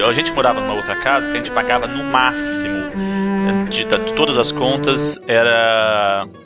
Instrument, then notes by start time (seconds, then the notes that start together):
cello
0.00 E4
0.39 C4
0.74 F4
1.08 D4
1.47 B3
1.85 C#4
2.18 D4
2.93 G3
3.67 A3
4.42 D3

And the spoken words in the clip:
A gente morava numa outra casa que a gente pagava no máximo de, de todas as contas era